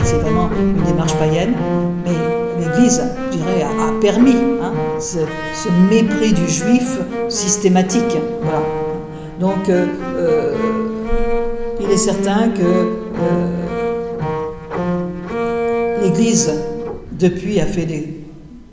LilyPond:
\new Staff \with { instrumentName = "double bass" } { \time 4/4 \tempo 4 = 114 ais8 a8 g8 f8 dis4 f4 | ais4 b4 c'8 ais8 a4 | ais4 dis4 dis'4. d'8 | c'8 b8 c'8 ais8 gis4 ais4 |
dis2 dis'8 d'8 c'8 ais8 | a4 ais4. a8 g4 | a4 f4 ais4 dis4 | f4 ais2. | }